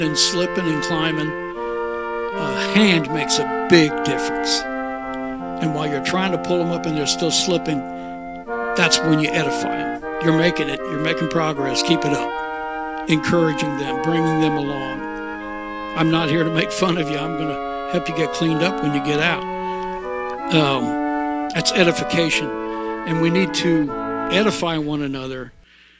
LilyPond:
<<
  \new Staff \with { instrumentName = "flute" } { \time 4/4 \tempo 4 = 78 c''2 d''4 e''4 | f''2 e''4 f''4~ | f''2. d''8 dis''8 | f''4 dis''2 f''4 |
g''4 gis''4 g''4 gis''4~ | gis''4 dis''4 f''2 | fis''4 a''4 gis''4 fis''4 | e''8 d''8 cis''4 b'4 a'4 | }
  \new Staff \with { instrumentName = "oboe" } { \time 4/4 a'2 ais'2 | a'4 g'2 a'4~ | a'2. f'4 | ais'8 gis'8 g'4 c''4 ais'4~ |
ais'4 c''4 cis''4 c''8 ais'8 | c''2 cis''2~ | cis''2 d''8 e''8 a'4 | b'4. a'4 gis'8 e'4 | }
  \new Staff \with { instrumentName = "clarinet" } { \time 4/4 f'2. g'4 | c'4 d'4 c'2~ | c'2. ais8 c'8 | d'4 dis'4 g'4 f'4 |
dis'1~ | dis'4 gis'2. | cis'4 fis'4. e'8 d'4 | b4 e'4 d'4 cis'4 | }
  \new Staff \with { instrumentName = "bassoon" } { \time 4/4 f2 ais4 g4 | a4 ais4 c'8 c8 f4~ | f2. ais4 | ais,4 dis4 c'4 d'4 |
dis'4 c'4 ais4 gis4~ | gis2 cis'4. b8 | a8 gis8 fis4 b8 cis'8 d'4 | gis4 a4 e4 a,4 | }
>>